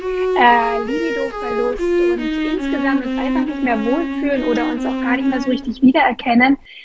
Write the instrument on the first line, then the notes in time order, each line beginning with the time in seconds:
viola
0.00 F#4
0.46 G#4
0.87 A#4
1.31 G#4
1.79 F4
2.17 D#4
2.57 C#4
3.02 C4
3.47 C#4
4.36 D#4
4.76 C4
5.19 C#4